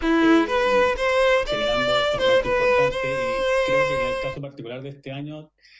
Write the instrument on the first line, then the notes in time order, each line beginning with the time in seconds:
violin
0.02 E4
0.47 B4
0.96 C5
1.46 D5
2.18 C5
2.43 B4
2.90 C5